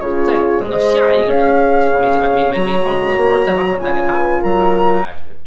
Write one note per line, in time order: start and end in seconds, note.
0.00 0.60 C#3
0.00 0.64 F4
0.00 0.65 G#4
0.00 0.63 C#5
0.60 1.23 G#3
0.60 2.53 G#4
0.60 1.26 C5
0.67 1.29 D#5
1.26 1.90 C#4
1.26 4.10 C#5
1.26 2.52 F5
1.91 2.54 C#3
2.52 2.85 F#3
2.52 3.78 F#4
2.52 3.78 A#5
2.85 3.16 G#3
3.16 3.47 A#3
3.47 3.78 F#3
3.78 4.42 C#3
3.78 5.05 F4
3.78 4.42 G#5
4.12 4.40 B4
4.40 5.05 F#3
4.40 5.03 A#4
4.40 5.05 A#5